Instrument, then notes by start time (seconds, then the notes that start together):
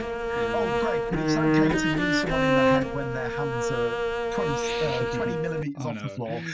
cello
0.00 A#3
1.14 D#3
1.73 D#4
1.98 D4
2.29 C4
2.82 A#3